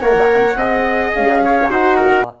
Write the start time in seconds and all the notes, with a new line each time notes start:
0.00 A#3 A#4 C#5 F#5
0.54 C4 G#4 D#5
1.14 C#4 F5
1.44 C#5
1.68 D#4 F#4 C5 F#5
1.96 A#4